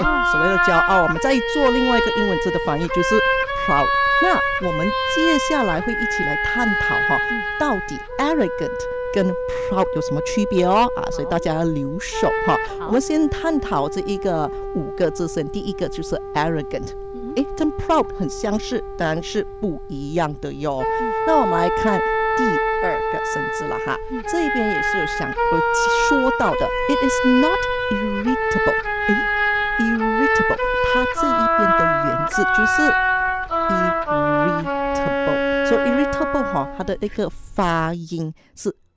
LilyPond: \new Staff \with { instrumentName = "oboe" } { \time 4/4 \tempo 4 = 52 f'4 ais'4. c''8 cis''4 | c''4 gis'2 b'4~ | b'2~ b'8 a'8 g'4~ | g'1~ |
g'2 a'2~ | a'4 gis'4 ais'4 b'4~ | b'8 a'8 gis'4 a'8 b'8 e'4 | fis'4 e'8 d'8 cis'2 | }